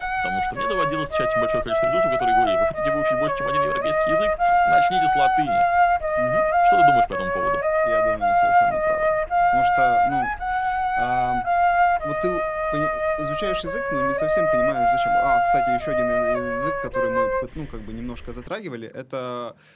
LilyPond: \new Staff \with { instrumentName = "flute" } { \time 4/4 \tempo 4 = 110 fis''4 cis''4 dis''4 e''4 | fis''8 e''8 dis''4 cis''4 dis''4 | f''4 fis''4 f''4 dis''4 | f''4 cis''4 dis''4 f''4 |
dis''4 f''4. fis''16 gis''16 fis''4~ | fis''4 f''4 dis''2~ | dis''4 cis''4 dis''4 f''4~ | f''4 dis''4 cis''4 c''4 | }